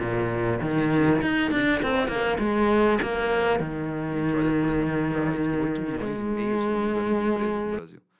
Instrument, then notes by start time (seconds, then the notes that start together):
cello
0.00 A#2
0.61 D#3
1.21 D#4
1.51 D4
1.82 C4
2.07 A#3
2.39 G#3
3.02 A#3
3.59 D#3
6.00 G#3